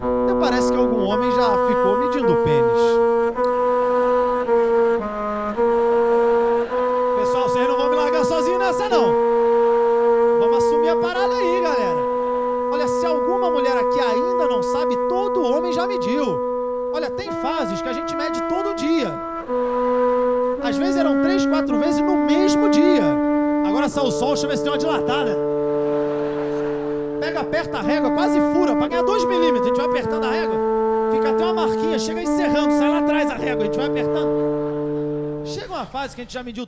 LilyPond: \new Staff \with { instrumentName = "bassoon" } { \time 4/4 \tempo 4 = 54 b,4 b4 ais4 b4 | ais8 gis8 ais4 b2 | ais2 b2~ | b2.~ b8 e'8~ |
e'4. b4 cis'4 d'8~ | d'4. d2~ d8~ | d4 d'4 b4 a4~ | a4 d'4 d2 | }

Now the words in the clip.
Até parece que algum homem já ficou medindo o pênis. Pessoal, vocês não vão me largar sozinho nessa, não. Vamos assumir a parada aí, galera. Olha, se alguma mulher aqui ainda não sabe, todo homem já mediu. Olha, tem fases que a gente mede todo dia. Às vezes eram três, quatro vezes no mesmo dia. Agora saiu o sol, deixa eu ver se deu uma dilatada. Pega, aperta a régua, quase fura, pra ganhar dois milímetros. A gente vai apertando a régua, fica até uma marquinha, chega encerrando, sai lá atrás a régua, a gente vai apertando. Chega uma fase que a gente já mediu